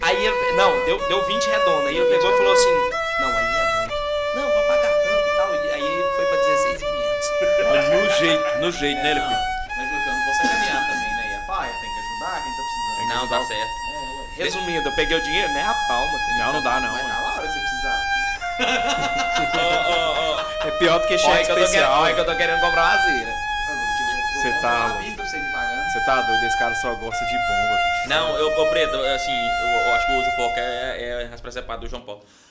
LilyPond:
\new Staff \with { instrumentName = "violin" } { \time 4/4 \tempo 4 = 62 b'4 cis''4 b'4 e''4 | d''2 cis''4 d''4~ | d''4 fis''4 gis''2 | ais''2. gis''4~ |
gis''2 g''4 f''4~ | f''4 dis''2 g''4 | gis''2 g''2 | f''4 dis''4 f''2 | }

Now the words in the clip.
Aí ele, não, deu, deu 20 redondo. Aí Deu ele 20 pegou e falou assim, não, aí é muito. Não, pra pagar tanto e tal. E aí foi pra 16,500. no jeito, no jeito, né, É, LP? não, mas porque eu não vou sacanear também, né? E a paia tem que ajudar quem tá precisando. Tem que Não, ajudar tá o- certo. É, ué. Resumindo, eu peguei o dinheiro, nem a palma. cara. Não, não dá, não. Vai estar lá a hora que você precisar. Ó, ó, ó. É pior do que Olha cheque que, eu tô querendo, especial. olha que eu tô querendo comprar uma azeira. Eu vou, tipo, vou Cê comprar tá uma louco. vista pra você me pagando. Você tá doido? Esse cara só gosta de bomba, bicho. Não, eu, eu preto, assim, eu, eu acho que hoje o foco é, é as presepadas do João Paulo.